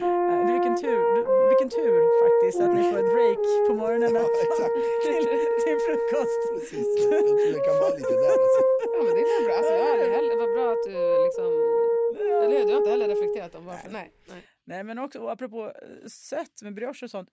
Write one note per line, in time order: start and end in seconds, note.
0.00 0.83 F4
0.83 1.25 A#4
1.25 1.67 C5
1.71 2.53 A#4
2.53 2.94 F4
2.94 3.35 A#4
3.35 3.77 G#4
3.78 6.72 A#4
6.73 7.53 G#4
7.53 7.95 C#5
7.99 8.82 C5
8.82 10.92 A#4
10.93 11.34 C5
11.34 12.15 A#4
12.15 13.41 G#4